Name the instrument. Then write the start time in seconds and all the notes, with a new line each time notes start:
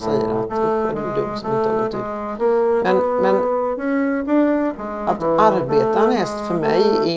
bassoon
0.00 A2
0.49 A3
0.93 G#3
1.43 A3
1.91 G#3
2.38 A#3
2.85 B3
3.77 C#4
4.26 D4
4.77 G#3
5.18 E3
5.67 A3
6.14 G#3
6.60 A3